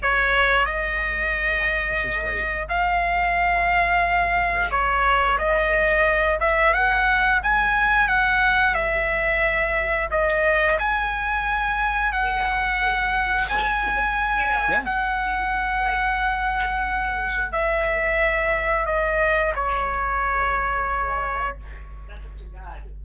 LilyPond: \new Staff \with { instrumentName = "trumpet" } { \time 4/4 \tempo 4 = 89 cis''4 dis''2. | f''2. cis''4 | dis''4. e''8 fis''4 gis''4 | fis''4 e''2 dis''4 |
gis''2 fis''2 | gis''2 fis''2~ | fis''2 e''2 | dis''4 cis''2. | }